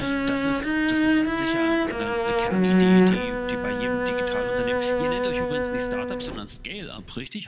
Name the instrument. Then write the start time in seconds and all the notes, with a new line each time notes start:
cello
0.00 C#4
0.63 D#4
1.25 E4
1.91 A#3
2.50 F#3
3.14 B3